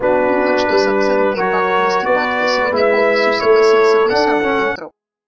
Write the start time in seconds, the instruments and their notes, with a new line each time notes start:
0.00 tuba B3, trombone D4, horn F#4, trumpet B4
0.68 tuba G3, horn B4
1.35 tuba F#3, trombone F#4, horn A#4, trumpet C#5
2.05 tuba B3, horn B4, trumpet D5
2.70 tuba G#3, trombone E4, trumpet E5
3.40 tuba A3, horn A4, trumpet C#5
4.09 trombone D4, tuba D4, trumpet F#5
4.42 tuba C#4, trombone C#4